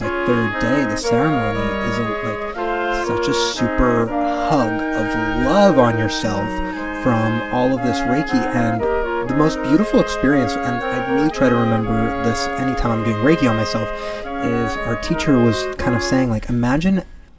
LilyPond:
<<
  \new Staff \with { instrumentName = "flute" } { \time 4/4 \tempo 4 = 118 cis''4 dis''4 f''4 dis''4~ | dis''4 f''4 cis''4 dis''4 | f''4 g''2.~ | g''16 ais''4 gis''2 f''8.~ |
f''16 fis''8 f''8 dis''8 cis''8 dis''4.~ dis''16~ | dis''16 f''4 g''4 gis''8 g''8 f''8.~ | f''4~ f''16 dis''2~ dis''8. | f''8 fis''8 dis''2 cis''4 | }
  \new Staff \with { instrumentName = "oboe" } { \time 4/4 gis'2 cis''2~ | cis''4 c''4 ais'4 gis'4 | ais'1~ | ais'4~ ais'16 c''2 gis'8.~ |
gis'4~ gis'16 ais'4 gis'8 ais'8 c''8.~ | c''16 cis''2 dis''4 cis''8.~ | cis''4~ cis''16 c''2~ c''8. | cis''4.~ cis''16 ais'16 c''4 gis'4 | }
  \new Staff \with { instrumentName = "clarinet" } { \time 4/4 f'4 dis'4 ais'2 | gis'4 f'2 dis'4 | ais4 dis'2.~ | dis'2.~ dis'16 cis'8.~ |
cis'16 dis'4 g'8 f'8 dis'4 gis'8.~ | gis'4~ gis'16 ais'4 gis'4.~ gis'16~ | gis'1~ | gis'4. dis'8 gis'8 fis'8 f'4 | }
  \new Staff \with { instrumentName = "bassoon" } { \time 4/4 cis'4 c'4 ais8 gis8 g4 | gis4 a4 ais4 c'4 | d'4 dis'2 dis4~ | dis16 fis4 gis2 cis'8.~ |
cis'16 c'4 ais4 c'4 gis8.~ | gis16 cis'4 c'8 ais8 c'4 cis'8.~ | cis'16 cis4 gis2~ gis8. | cis'4 gis2 cis4 | }
>>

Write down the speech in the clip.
like third day, the ceremony is a, like such a super hug of love on yourself from all of this Reiki and the most beautiful experience. And I really try to remember this anytime I'm doing Reiki on myself is our teacher was kind of saying like imagine